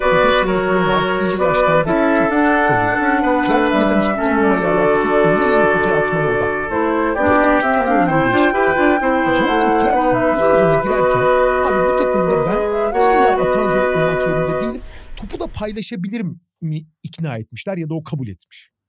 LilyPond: <<
  \new Staff \with { instrumentName = "flute" } { \time 4/4 \tempo 4 = 130 d''4 cis''2 d''4 | e''4 fis''2. | e''4. d''2~ d''8~ | d''2~ d''8 c''4 d''8~ |
d''8 e''8 f''8 g''2~ g''8~ | g''8 fis''4. e''4. dis''8~ | dis''2.~ dis''8 e''8 | fis''4 dis''2. | }
  \new Staff \with { instrumentName = "oboe" } { \time 4/4 b'4 ais'2 b'4 | a'2. b'4~ | b'4 a'2.~ | a'2.~ a'8 g'8~ |
g'4. c''4 b'4 c''8~ | c''4. b'2~ b'8~ | b'1 | cis''4 b'2. | }
  \new Staff \with { instrumentName = "clarinet" } { \time 4/4 fis'1 | e'4 d'2.~ | d'4 cis'4 fis'2~ | fis'2~ fis'8 e'4 d'8~ |
d'8 c'8 d'8 e'8 f'8 g'8 f'8 e'8~ | e'4. dis'4 g'4 fis'8~ | fis'2. gis'4 | fis'1 | }
  \new Staff \with { instrumentName = "bassoon" } { \time 4/4 b4 fis2 b4 | cis'4 d'4. cis'8 b8 a8 | g4 a4 d2~ | d2~ d8 a4 b8~ |
b8 c'4. d'8 e'8 d'8 c'8 | b8 a4 b4 e4 b8~ | b2~ b8 ais8 gis4 | ais4 b2. | }
>>